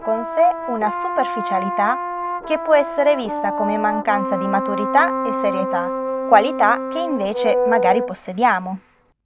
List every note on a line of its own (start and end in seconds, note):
0.00 0.81 E4
0.83 2.42 F4
2.42 3.23 E4
3.26 4.05 D4
4.05 7.29 C4
7.30 8.11 B3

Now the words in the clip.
con sé una superficialità che può essere vista come mancanza di maturità e serietà, qualità che invece magari possediamo.